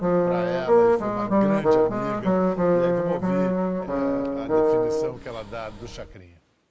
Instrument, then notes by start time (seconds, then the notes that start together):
bassoon
0.00 F3
0.66 A#3
1.00 G#3
1.29 G3
1.62 D#3
1.89 G#3
2.24 F#3
2.56 F3
3.20 F#3
3.86 C#3
4.47 D#3